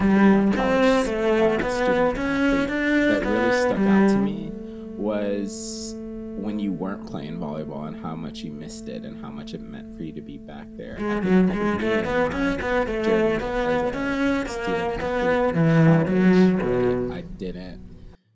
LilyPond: \new Staff \with { instrumentName = "cello" } { \time 4/4 \tempo 4 = 112 g4 c'4 a4 b4 | cis'4 d'4 b4 g4 | a1~ | a1~ |
a1~ | a8 gis8 fis8 gis8 a8 b8 cis'8 b8 | a4 b4 cis'4 ais4 | b4 e4 fis4 b,4 | }